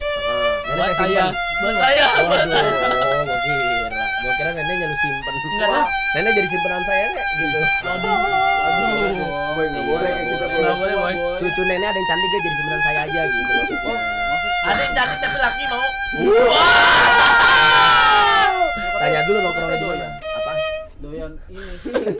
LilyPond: \new Staff \with { instrumentName = "violin" } { \time 4/4 \tempo 4 = 92 d''4 e''4 f''4 g''8 f''16 fis''16 | e''4 f''4 g''4 gis''4 | ais''4 g''4 gis''4 g''4 | f''2 g''2~ |
g''4. gis''8 ais''4 gis''4 | g''4 f''2 g''4~ | g''4 f''4 g''2 | f''2. dis''4 | }